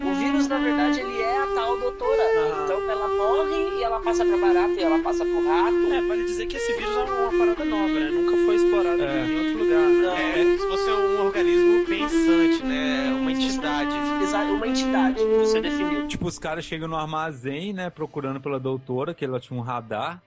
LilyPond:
\new Staff \with { instrumentName = "viola" } { \time 4/4 \tempo 4 = 119 cis'4 d'4 g'2 | a'4 g'2. | f'4. e'8 f'2~ | f'4 ais'8 gis'8 g'8 f'8 dis'4 |
f'2 dis'4 f'4 | dis'8 f'8 g'4. f'4 e'16 d'16 | e'4 c'2 d'4~ | d'4 c'4 a4 d'4 | }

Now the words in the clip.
O vírus, na verdade, ele é a tal doutora. Então ela morre e ela passa pra barata e ela passa pro rato. É, vale dizer que esse vírus é uma parada nova, né? Nunca foi foi explorado É. em outro lugar, né? Não. É como se fosse um organismo pensante, né? Uma entidade. Exa- Uma entidade, você definiu. Tipo, os caras chegam no armazém, né, procurando pela doutora, que ela tinha um radar.